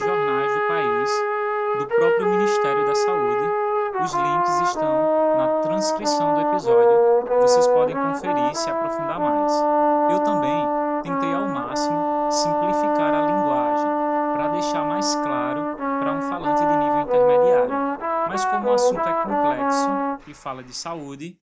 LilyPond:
\new Staff \with { instrumentName = "trombone" } { \time 4/4 \tempo 4 = 95 gis'2. ais'8 gis'8~ | gis'2~ gis'16 fis'16 f'4 dis'8~ | dis'4. d'4 ais4 b8~ | b8 cis'8 d'8 e'4 d'4.~ |
d'4. cis'4 d'4.~ | d'1~ | d'4 cis'4 d'4 b4 | cis'8 e'8 fis'8 b8 e'8 d'8 cis'4 | }